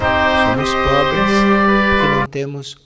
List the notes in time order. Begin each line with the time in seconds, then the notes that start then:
0.00 C4 D#4 G4 C5
0.57 G4 C5 D#5
1.12 G3 D5
1.67 B4
1.98 F4